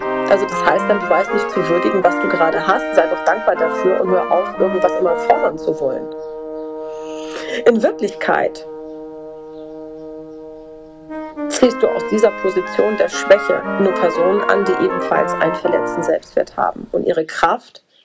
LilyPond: <<
  \new Staff \with { instrumentName = "trumpet" } { \time 4/4 \tempo 4 = 119 c''2 f''4 dis''4 | f''4 g''2 f''8 dis''8 | d''4 dis''4 f''4 g''4~ | g''1~ |
g''1~ | g''1~ | g''4 gis''4 f''4 dis''4 | cis''4 c''8 cis''16 dis''16 c''4 ais'4 | }
  \new Staff \with { instrumentName = "trumpet" } { \time 4/4 g'4 gis'8 ais'8 c''8 cis''8 c''4 | ais'2. c''4 | ais'1~ | ais'1~ |
ais'1~ | ais'2. c''4~ | c''2 gis'4 ais'8 c''8~ | c''8 ais'4 a'16 g'16 a'4 f'4 | }
  \new Staff \with { instrumentName = "trombone" } { \time 4/4 dis'4 f'4. gis'8 g'4 | f'4 dis'2 c'4 | f'4 dis'4. d'8 dis'4~ | dis'1~ |
dis'1~ | dis'1~ | dis'2 cis'4. c'8 | cis'8 f'8 fis'8 c'8 f'8 dis'8 d'4 | }
  \new Staff \with { instrumentName = "bassoon" } { \time 4/4 c4 f8 g8 gis8 ais8 c'4 | d'4 dis'2 a4 | ais8 gis8 g8 dis8 ais4 dis4~ | dis1~ |
dis1~ | dis2 dis'8 d'8 c'8 ais8 | gis2 cis'4 g8 a8 | ais4 dis4 f4 ais,4 | }
>>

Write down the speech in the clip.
Also das heißt dann, du weißt nicht zu würdigen, was du gerade hast. Sei doch dankbar dafür und hör auf, irgendwas immer fordern zu wollen. In Wirklichkeit ziehst du aus dieser Position der Schwäche nur Personen an, die ebenfalls einen verletzten Selbstwert haben und ihre Kraft